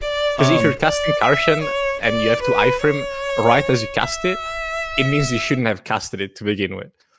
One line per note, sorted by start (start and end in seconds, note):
0.01 0.37 D5
0.37 0.77 C#5
0.82 1.21 D5
1.21 1.60 E5
1.60 2.00 C#5
2.03 2.40 D5
2.40 2.79 B4
2.79 3.99 C#5
4.01 5.59 E5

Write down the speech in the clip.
Because if Um, you're casting Karshan and you have to iframe right as you cast it, it means you shouldn't have casted it to begin with.